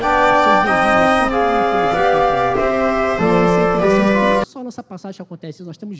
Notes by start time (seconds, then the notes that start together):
0.00 B3 D4 D5 G5
0.64 C4 D#4 D#5
1.28 G#4 D5 F5
1.92 B3 G4
2.55 C4 C5 E5
3.18 F3 A4 D5
3.80 G3 G4 B4
4.13 F4